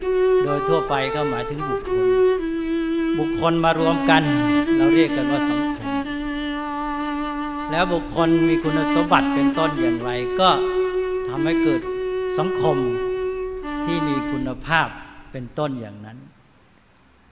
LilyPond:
\new Staff \with { instrumentName = "viola" } { \time 4/4 \tempo 4 = 132 fis'4 g'4 a'4. g'8 | fis'4~ fis'16 e'2~ e'8.~ | e'16 cis'4 d'4 e'4 d'8.~ | d'8. cis'8 d'2~ d'8.~ |
d'2 e'4 d'4 | cis'4 d'8 e'8 fis'2~ | fis'4 e'4 fis'2~ | fis'2 d'2 | }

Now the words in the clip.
โดยทั่วไปก็หมายถึงบุคคลบุคคลมารวมกันเราเรียกกันว่าสังคมแล้วบุคคลมีคุณสมบัติเป็นต้นอย่างไร ก็ทำให้เกิดสังคมที่มีคุณภาพเป็นต้นอย่างนั้น